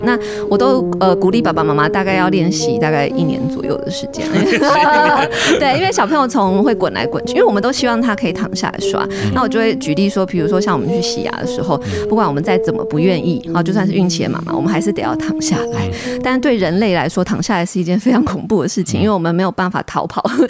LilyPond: \new Staff \with { instrumentName = "tuba" } { \time 4/4 \tempo 4 = 116 gis4 g8 f8 g8 dis8 gis4 | dis4 ais4 c'4 cis'4 | dis'4 cis'8 b8 ais8 gis16 fis4~ fis16~ | fis8 gis8 fis8 ais8 b4 cis'4 |
fis4 g4 c'4 cis'4 | gis4 ais4 b4 gis4 | a4 b4 e2 | e'4 dis'4 ais4 b4 | }